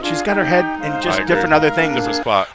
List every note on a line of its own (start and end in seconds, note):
0.00 0.26 D4
0.00 0.25 F4
0.00 0.27 G#4
0.00 0.27 F5
0.27 0.78 D#4
0.27 1.76 D#4
0.27 0.77 G4
0.27 0.79 G5
0.78 1.27 G#3
0.78 1.26 C5
0.78 1.01 F5
1.01 1.13 G5
1.16 1.27 G#5
1.26 1.52 A#3
1.26 2.01 A#4
1.26 2.23 F5
1.52 1.76 G#3
1.76 2.23 A#3
1.76 2.23 D4
2.01 2.23 G#4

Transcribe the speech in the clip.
She's got her head in just different other things Different spot.